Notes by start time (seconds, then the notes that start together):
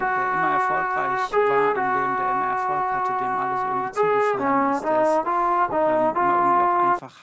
0.00 F#4
1.32 G#4
1.75 F#4
3.96 G#4
4.38 C#4
4.82 D#4
5.25 F4
5.71 D#4
6.14 F4